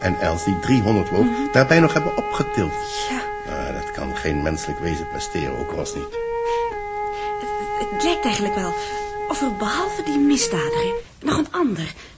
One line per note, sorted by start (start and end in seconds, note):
0.00 6.09 G#4
6.12 6.70 A#4
6.70 10.38 G#4
10.39 11.00 A#4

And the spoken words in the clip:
En Els die 300 woog, daarbij nog hebben opgetild. Ja, Nou, dat kan geen menselijk wezen presteren, ook Ros niet. het, het lijkt eigenlijk wel of er behalve die misdadiger nog een ander,